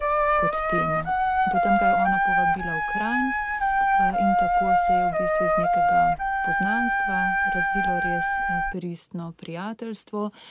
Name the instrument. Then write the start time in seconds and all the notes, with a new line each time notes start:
flute
0.00 D5
0.51 D#5
1.04 F#5
1.54 F5
2.04 G5
2.58 G#5
3.60 G5
4.12 F5
5.12 D#5
5.63 F5
6.18 G5